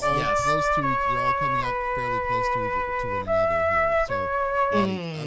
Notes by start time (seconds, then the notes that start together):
0.01 D5
0.81 C#5
1.62 B4
3.26 E5
4.08 C#5